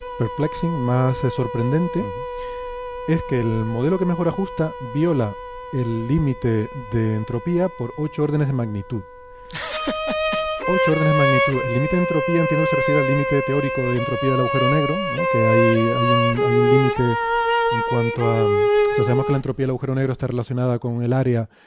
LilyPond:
\new Staff \with { instrumentName = "violin" } { \time 4/4 \tempo 4 = 99 b'1~ | b'1~ | b'1~ | b'1 |
dis''4. c''8 cis''4 c''4~ | c''2. cis''4~ | cis''4 c''4 cis''4 gis'4 | ais'2 gis'2 | }